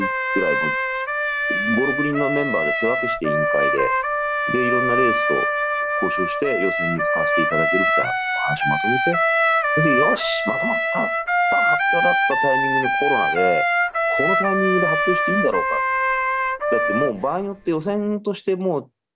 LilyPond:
\new Staff \with { instrumentName = "trumpet" } { \time 4/4 \tempo 4 = 112 c''2 d''2 | e''2 d''4 c''8 d''8~ | d''1 | e''4 d''4 e''4 fis''4 |
g''4 e''4 d''4 e''4~ | e''4 f''4 g''4 a''4 | g''4 f''4 e''4 d''4~ | d''4 c''2 d''4 | }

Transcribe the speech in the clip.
ぐらいも、5、6人のメンバーで手分けして委員会で、で、いろんなレースと交渉して予選に使わせていただけるみたいなことを話をまとめて、それで、よし、まとまった。さあ発表だったタイミングでコロナで、このタイミングで発表していいんだろうか。だってもう場合によって予選としてもう